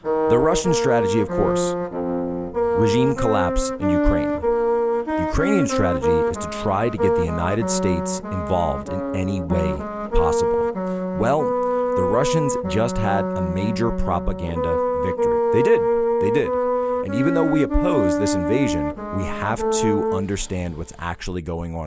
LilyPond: \new Staff \with { instrumentName = "bassoon" } { \time 4/4 \tempo 4 = 95 dis4 ais4 f4 f,4 | ais4 c'4 d'4 ais4 | dis'8 cis'8 c'8 ais8 gis4 ais8 gis8 | fis4 gis4 cis4 fis8 gis8 |
ais4 fis4 b2 | fis2. b4 | ais2 b4 cis'4 | d'2 gis4 a4 | }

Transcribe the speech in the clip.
the Russian strategy, of course, regime collapse in Ukraine. The Ukrainian strategy is to try to get the United States involved in any way possible? Well, the Russians just had a major propaganda victory. They did. They did. And even though we oppose this invasion, we have to understand what's actually going on